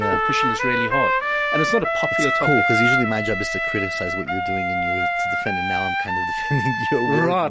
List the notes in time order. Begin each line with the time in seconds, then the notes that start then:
0.00 A4
0.58 B4
0.90 C5
1.20 D5
1.83 E5
2.43 F5
3.04 E5
4.27 F5
5.45 G5
6.07 A5